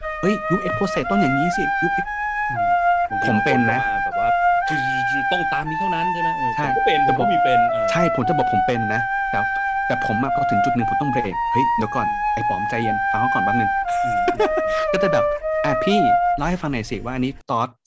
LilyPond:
\new Staff \with { instrumentName = "flute" } { \time 4/4 \tempo 4 = 117 dis''2 f''4 g''4 | gis''4 f''4 g''2 | f''4 g''2 a''4~ | a''4 g''4 f''4 e''4 |
fis''4 g''2. | f''4 g''8 gis''8 ais''4 gis''4~ | gis''4 g''2 f''4 | dis''4 d''4 dis''4 f''4 | }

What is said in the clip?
เอ้ย UX process ต้องอย่างนี้สิ UX อืมบางทีผมเป็นนะบางคก็มาแบบว่าจุๆๆต้องตามนี้เท่านั้นใช่ไหมเออใช่ผมก็เป็นผแต่มบอก็กมีเป็นอ่าใช่ผมจะบอกผมเป็นนะแต่แต่ผมอะพอถึงจุดหนึ่งผมต้องเบรกเฮ้ยเดี๋ยวก่อนอืมไอ้ป๋อมใจเย็นฟังเขาก่อนแป๊บหนึ่งอืมอืมอืมก็จะแบบอะพี่เล่าให้ฟังหน่อยสิว่าอันนี้ตอส